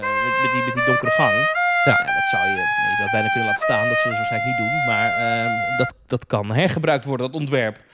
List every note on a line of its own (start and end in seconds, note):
0.02 0.76 C5
0.76 1.01 D5
1.03 1.54 D#5
1.54 2.05 F5
2.07 2.56 G5
2.56 3.06 G#5
3.06 3.58 G5
3.60 4.10 D#5
4.10 5.90 F5